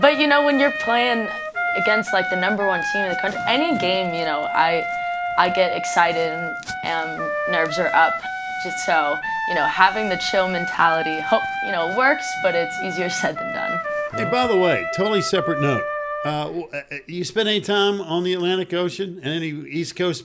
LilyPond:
\new Staff \with { instrumentName = "trumpet" } { \time 4/4 \tempo 4 = 117 dis''2. f''4 | fis''4 gis''4 fis''8 f''4.~ | f''1~ | f''4 fis''4 d''4 e''4 |
fis''2 a''4 fis''4~ | fis''4 g''2 fis''4~ | fis''2 e''4 d''8 e''8~ | e''2 d''2 | }